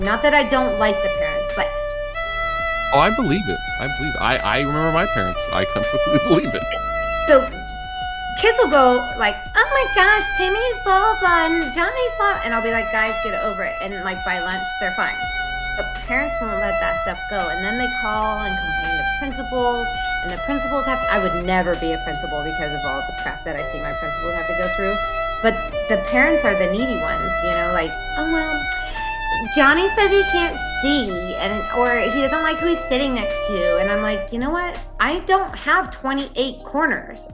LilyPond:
\new Staff \with { instrumentName = "violin" } { \time 4/4 \tempo 4 = 56 d''2 e''4 fis''4 | e''4 d''4 e''4 fis''4~ | fis''4 g''4 fis''4 e''4~ | e''4 fis''2 e''4 |
fis''4 g''4 fis''4 e''4 | fis''2 e''2 | d''4 e''4 fis''4 a''8 g''16 a''16 | g''8 fis''8 e''2 d''4 | }